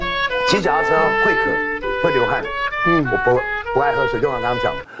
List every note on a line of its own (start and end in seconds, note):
0.00 0.29 C#5
0.29 0.60 B4
0.62 1.81 A4
1.81 2.42 B4
2.43 2.71 C#5
2.71 3.01 D5
3.04 3.34 F#4
3.35 3.64 G#4
3.64 4.23 A#4
4.23 4.83 B4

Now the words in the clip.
骑脚踏车会渴，会流汗，嗯，我不不爱喝水，就像刚刚讲的，